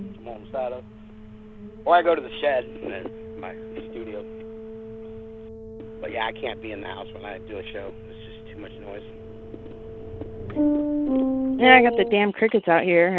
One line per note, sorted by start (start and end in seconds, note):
0.00 10.53 A3
10.56 11.06 D4
11.06 11.59 C4
11.60 12.12 A#3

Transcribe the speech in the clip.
some moscato. Or I go to the shed, uh, my studio. But yeah, I can't be in the house when I do a show. It's just too much noise. Yeah, I got the damn crickets out here.